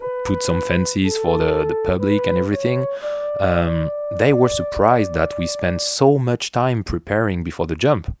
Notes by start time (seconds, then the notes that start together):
0.00 B4
1.03 A4
1.99 B4
2.50 C#5
3.00 D5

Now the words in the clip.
put some fences for the the public and everything. Um, they were surprised that we spent so much time preparing before the jump.